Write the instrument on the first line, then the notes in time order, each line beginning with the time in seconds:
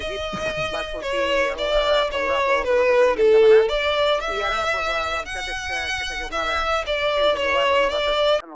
violin
0.00 D#5
1.02 C#5
1.58 D5
2.11 C#5
2.63 B4
3.17 A4
3.68 D5
4.20 E5
5.25 F#5
6.31 E5
6.86 D5
7.36 C#5
7.89 D5